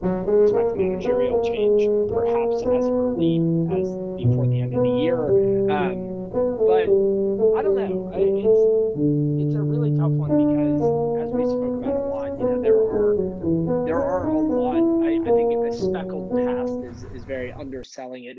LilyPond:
\new Staff \with { instrumentName = "tuba" } { \time 4/4 \tempo 4 = 114 fis8 gis8 ais8 fis8 b8 ais8 gis4 | ais4 b4 e4 fis4 | b,4 b4 g4 fis4 | b8 a8 g4 a8 g8 fis8 g8 |
a4 d2~ d8 d'8~ | d'8 ais4 b4 cis'4 b8 | a8 gis8 fis8 e8 b8 cis'8 dis'8 b8 | e'4 ais4 fis4 b4 | }